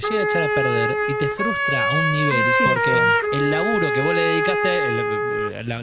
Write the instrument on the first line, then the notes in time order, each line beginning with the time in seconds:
trumpet
0.03 G#4
1.38 C#5
2.30 C5
2.75 A#4
3.22 G#4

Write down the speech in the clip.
llega a echar a perder y te frustra a un nivel, Muchísimo. porque el laburo que vos le dedicaste, el- la,